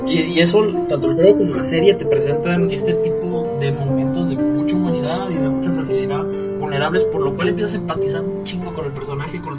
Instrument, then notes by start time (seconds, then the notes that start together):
tuba
0.00 C4
0.25 F3
0.72 F4
1.01 E4
1.26 D4
1.53 C4
1.77 A#3
2.03 A3
2.28 A#3
2.56 G3
2.79 A3
3.30 A#3
3.87 C4
4.35 D4
4.85 B3
5.34 C4
5.87 G3
6.92 A3
7.14 G3
7.42 F3
7.95 G3